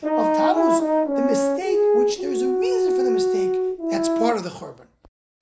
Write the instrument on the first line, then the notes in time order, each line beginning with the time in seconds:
horn
0.02 D#4
0.54 E4
0.80 D#4
1.06 C#4
1.61 G#4
2.18 F#4
3.78 E4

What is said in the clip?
of Tammuz. The mistake, which there's a reason for the mistake, that's part of the Churban.